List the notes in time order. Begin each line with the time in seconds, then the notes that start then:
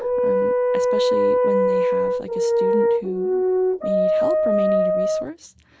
0.00 B4
2.27 A#4
3.03 F#4
3.80 D#5